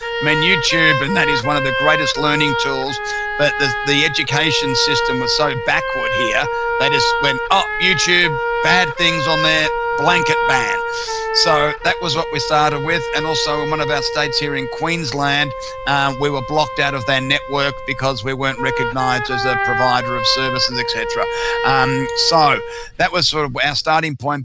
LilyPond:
\new Staff \with { instrumentName = "oboe" } { \time 4/4 \tempo 4 = 84 ais'4 c''8 ais'8 c''4 ais'4 | gis'2 ais'2 | c''4 ais'4. gis'4 ais'8~ | ais'8 c''4 ais'2 a'8~ |
a'8 ais'2.~ ais'8~ | ais'4. c''2~ c''8~ | c''2 ais'8 gis'8 g'4 | c''4 ais'2. | }